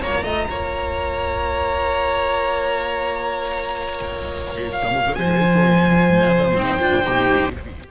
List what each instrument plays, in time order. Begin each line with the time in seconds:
0.00 cello A#3, viola F4, violin C#5 A#5
0.23 cello A3, violin D#5
0.49 cello A#3, violin C#5
4.72 violin F5
5.15 cello F3, violin C5 G#5
6.54 cello C4, viola D#4, violin G5
6.79 cello D4, viola F4
7.03 cello D#4, viola G4